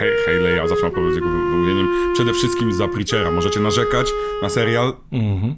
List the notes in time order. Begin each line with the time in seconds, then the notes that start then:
0.00 A#4
0.60 G#4
0.91 F#4
1.18 F4
3.08 G#4